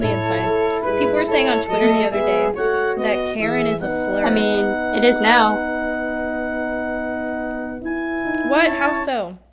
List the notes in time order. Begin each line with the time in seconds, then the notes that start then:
0.00 A2 E4 A4 C#5
0.42 A3
0.81 G#3 B4
1.27 A3 A4 C#5
1.68 F#3 A3 D#5
2.10 G#3 B3 G#4 E5
2.52 A3 F#4 C#5 F#5
2.95 B3 B4 D#5
3.38 E3 G#4 E5
3.80 B3 D#4 F#5
7.81 E4 G#5
8.24 D#4
8.64 C#4 C#5 A5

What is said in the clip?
the inside. People were saying on Twitter the other day that Karen is a slur. Mm-hmm. I mean, it is now. what? How so?